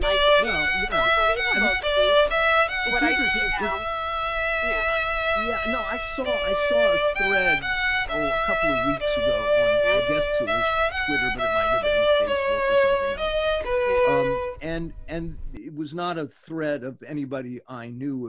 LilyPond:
\new Staff \with { instrumentName = "violin" } { \time 4/4 \tempo 4 = 132 d''4 fis''4 e''4 fis''4 | d''4 e''4 fis''2 | e''1~ | e''4.~ e''16 d''2 g''16~ |
g''8. fis''4 e''2 d''16~ | d''2. e''4 | fis''4 e''4 d''4 cis''4~ | cis''4 dis''4 b'2 | }